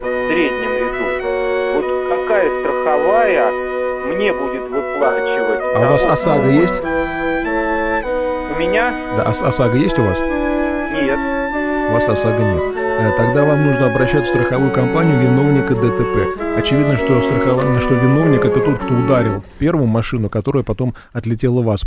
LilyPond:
<<
  \new Staff \with { instrumentName = "trumpet" } { \time 4/4 \tempo 4 = 99 dis''4. e''8 fis''4 dis''4~ | dis''2.~ dis''8. e''16~ | e''16 fis''4 dis''4 e''4 g''8.~ | g''16 a''4 fis''2~ fis''8.~ |
fis''16 gis''2 a''4.~ a''16 | gis''8 a''16 b''16 a''4 gis''2 | fis''2 cis''4 e''4~ | e''4 d''4. cis''16 b'16 a'4 | }
  \new Staff \with { instrumentName = "horn" } { \time 4/4 b'2 cis''4 b'4~ | b'1~ | b'16 cis''4 b'2~ b'8.~ | b'16 cis''4 b'2~ b'8.~ |
b'2 cis''4 d''4~ | d''4 cis''2~ cis''8 b'8 | a'2. gis'4 | fis'2 gis'4 fis'4 | }
  \new Staff \with { instrumentName = "viola" } { \time 4/4 fis'1~ | fis'1~ | fis'2~ fis'16 b4 e'8.~ | e'4~ e'16 dis'2~ dis'8.~ |
dis'16 e'2~ e'8. fis'4~ | fis'2. f'4 | cis'2 fis'4 e'8 d'8 | cis'4 b4 gis4 cis'4 | }
  \new Staff \with { instrumentName = "bassoon" } { \time 4/4 b,4 b4 ais4 b4~ | b1~ | b16 ais4 b4 g8 fis8 e8.~ | e16 a4 b2~ b8.~ |
b16 e'8. d'4 cis'4 d'4 | gis4 a8 b8 cis'4 cis4 | fis2. gis4 | ais4 b4 f4 fis4 | }
>>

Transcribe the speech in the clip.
в среднем ряду вот какая страховая мне будет выплачивать? А того, у вас ОСАГО есть? У меня? Да, ОСАГО есть у вас? Нет. У вас ОСАГО нет. Э, тогда вам нужно обращаться в страховую компанию виновника ДТП. Очевидно, что, страхов... что виновник это тот, кто ударил первую машину, которая потом отлетела вас.